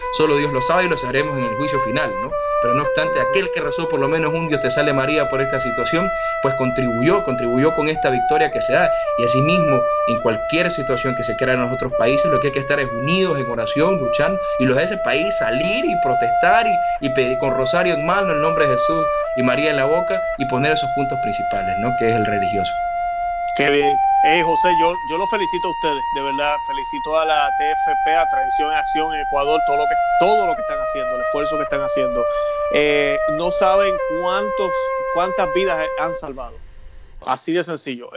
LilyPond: \new Staff \with { instrumentName = "flute" } { \time 4/4 \tempo 4 = 53 b'4 c''4 d''8 c''8 b'4 | e''2. fis''8 e''8 | d''4 e''4. d''8 cis''4 | d''4 e''4 f''4 e''4 |
d''4 e''4 f''2~ | f''4 g''8 a''8 ais''2 | g''2 f''4 dis''4 | d''4 dis''8 d''8 c''2 | }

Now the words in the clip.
Solo Dios lo sabe y lo sabremos en el juicio final, ¿no? Pero no obstante, aquel que rezó por lo menos un Dios te sale María por esta situación, pues contribuyó, contribuyó con esta victoria que se da. Y asimismo, en cualquier situación que se crea en los otros países, lo que hay que estar es unidos en oración, luchando, y los de ese país salir y protestar y, y pedir con rosario en mano, el nombre de Jesús y María en la boca y poner esos puntos principales, ¿no? Que es el religioso. Qué bien. Eh, José, yo, yo lo felicito a ustedes, de verdad. Felicito a la TFP, a Tradición y Acción en Ecuador, todo lo que, todo lo que están haciendo, el esfuerzo que están haciendo. Eh, no saben cuántos, cuántas vidas han salvado. Así de sencillo.